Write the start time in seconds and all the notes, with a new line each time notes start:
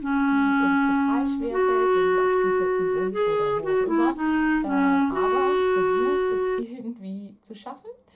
0.00 C#4
1.50 F#4
3.11 G#4
3.62 F#4
3.87 E4
4.14 D#4
4.64 C#4
5.12 F#4